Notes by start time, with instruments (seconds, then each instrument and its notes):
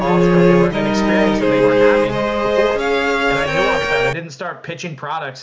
0.00 cello F3, viola F4, violin G#4 C#5
0.71 cello G3, viola D#4, violin A#4 D#5
1.40 cello G#3, violin G#4 C5
2.09 viola G#4, violin C5 D#5
2.74 cello C#4, violin C#5 F5
3.46 cello C4, viola A#4, violin G5
3.83 cello A#3